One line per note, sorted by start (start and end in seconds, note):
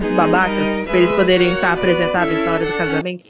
0.00 0.40 G#3
0.00 0.42 B3
0.00 0.42 D#4
0.00 0.41 G#4
0.40 0.84 G3
0.40 0.86 D#4
0.40 0.86 A#4
0.40 0.84 D#5
0.86 1.28 G#3
0.86 1.29 G#4
0.86 1.29 B4
0.86 1.29 E5
1.28 1.72 A#3
1.28 2.14 F#4
1.28 1.73 C#5
1.28 1.76 F#5
1.74 2.18 B3
1.74 2.17 B4
1.74 2.18 D5
2.14 2.61 C#4
2.14 2.58 E4
2.14 3.01 A4
2.14 2.62 E5
2.62 2.84 D4
2.62 3.01 F#5
2.84 3.01 C#4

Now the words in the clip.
dos babacas, pra eles poderem estar apresentáveis na hora do casamento,